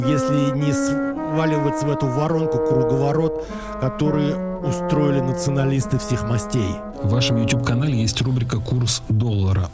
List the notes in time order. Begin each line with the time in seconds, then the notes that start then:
0.00 C4
0.57 C#4
1.15 D#4
2.29 D#3
3.49 G#3
4.03 F#3
4.59 F3
5.79 G#3
6.92 C#3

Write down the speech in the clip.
если не сваливаться в эту воронку, круговорот, который устроили националисты всех мастей. В вашем YouTube-канале есть рубрика «Курс доллара».